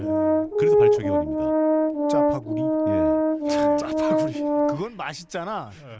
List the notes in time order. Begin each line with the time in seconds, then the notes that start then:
0.00 D#4
0.51 G#4
1.02 D4
1.24 D#4
1.93 D4
2.46 D#4
3.39 D4
3.84 D#4
4.33 D4